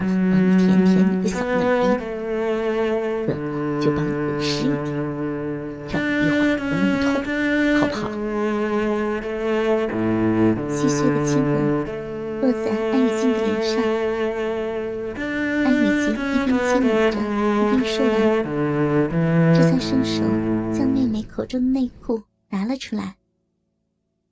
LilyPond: \new Staff \with { instrumentName = "cello" } { \time 4/4 \tempo 4 = 91 fis2 b4 a4~ | a4 d2.~ | d4 d'4 cis'4 d'4 | gis2 a4 a,4 |
d2 a2~ | a2. d'4~ | d'8 cis'8 b8 a8 gis4 a4 | d4 e4 a,2 | }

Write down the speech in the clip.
帮你舔舔你的小嫩逼，哥哥就帮你更湿一点，让你一会儿不那么痛，好不好？细碎的亲吻落在安雨静的脸上，安雨洁一边亲吻着，一边说完，这才伸手将妹妹口中的内裤拿了出来。